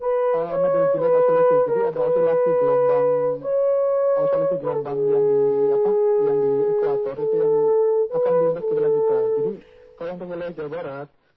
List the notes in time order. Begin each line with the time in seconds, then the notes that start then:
0.00 B4
0.49 C#5
0.97 B4
1.68 A#4
1.95 B4
3.41 C#5
4.63 B4
4.73 A4
4.85 G#4
7.16 A4
8.10 B4
8.60 A4